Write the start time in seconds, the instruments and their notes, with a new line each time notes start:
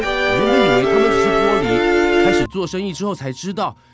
0.00 cello B3, viola G4, violin D5 G5
0.46 violin F5
0.81 cello C#4, violin A4 E5
1.63 cello D4, viola F4, violin F5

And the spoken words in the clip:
我原本以为它们只是玻璃，开始做生意之后才知道，